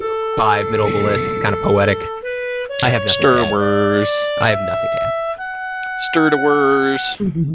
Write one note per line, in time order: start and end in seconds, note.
0.00 2.22 A4
2.22 2.67 B4
2.69 3.58 C#5
3.58 4.47 D5
4.47 5.36 E5
5.37 7.15 F#5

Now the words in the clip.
five, middle of the list. It's kind of poetic. I have nothing to Star add. Wars. I have nothing to add. Star Wars.